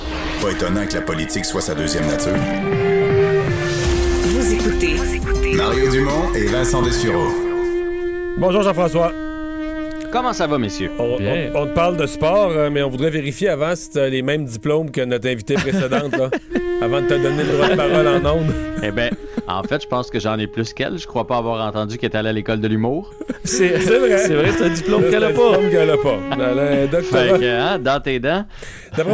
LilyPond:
\new Staff \with { instrumentName = "viola" } { \time 4/4 \tempo 4 = 69 dis'2 d'4 g'4 | f'2 g'4 f'4~ | f'2 dis'2 | d'2. dis'4~ |
dis'2. f'4 | fis'8 f'8 dis'4 gis'2~ | gis'2. fis'4 | e'8 fis'8 gis'4 cis'4 fis'4 | }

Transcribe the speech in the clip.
Pas étonnant que la politique soit sa deuxième nature. Vous écoutez Mario Dumont et Vincent Dessureau. Bonjour Jean-François. Comment ça va, messieurs? On, on, on, te parle de sport, euh, mais on voudrait vérifier avant si tu as les mêmes diplômes que notre invité précédente, là, avant de te donner le droit de parole en ondes. Eh bien, en fait, je pense que j'en ai plus qu'elle. Je crois pas avoir entendu qu'elle est allée à l'école de l'humour. C'est vrai. C'est vrai, c'est un diplôme qu'elle a pas. un diplôme qu'elle a pas. Elle a un doctorat. Fait que, hein, dans tes dents. D'après